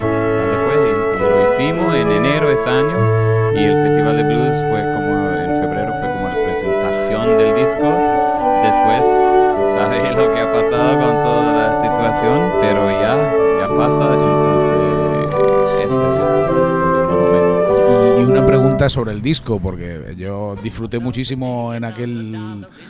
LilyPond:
<<
  \new Staff \with { instrumentName = "flute" } { \time 4/4 \tempo 4 = 102 e''2.~ e''8 d''8 | cis''2 fis''2~ | fis''2.~ fis''16 e''8.~ | e''4~ e''16 fis''4 g''4 fis''8.~ |
fis''16 e''2 fis''4.~ fis''16~ | fis''4~ fis''16 e''4. d''4~ d''16~ | d''2. e''4 | c''4 d''2 e''4 | }
  \new Staff \with { instrumentName = "viola" } { \time 4/4 a'2 b'4 gis'4 | a'1~ | a'2~ a'16 b'4.~ b'16~ | b'16 a'2 b'4 fis'8.~ |
fis'16 b'4 a'2~ a'8.~ | a'16 b'2 a'4 fis'8.~ | fis'2 g'2~ | g'4 a'4 g'2 | }
  \new Staff \with { instrumentName = "trombone" } { \time 4/4 cis'2 b4 e'4~ | e'2 d'2~ | d'1~ | d'16 cis'4 d'2~ d'8.~ |
d'4~ d'16 cis'4 d'4.~ d'16~ | d'2~ d'16 cis'4 a8.~ | a2 b4 c'8 b8 | c'2 b4 g4 | }
  \new Staff \with { instrumentName = "tuba" } { \time 4/4 a,4 a4 gis4 e4 | a4 a,4 d2~ | d4~ d16 d'8 cis'8 b8 a8 g8.~ | g16 a4 d'8 cis'8 b4 a8.~ |
a16 g4 a4 d4 d'8 cis'16~ | cis'16 b8 a8 g4 a4 d8.~ | d2 g4 c8 d8 | e4 f4 g4 c4 | }
>>